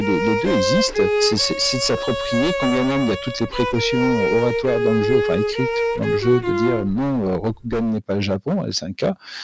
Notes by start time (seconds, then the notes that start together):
0.00 A#4
0.44 C5
0.93 G#4
1.36 C#5
3.52 B4
3.73 A#4
4.65 G#4
5.53 A#4
6.02 G#4
6.22 F#4
6.42 F4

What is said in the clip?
les, deux existent, c'est de s'approprier, quand bien même il y a toutes les précautions oratoires dans le jeu, enfin écrites dans le jeu, de dire non, euh, Rokugan n'est pas le Japon, L5K,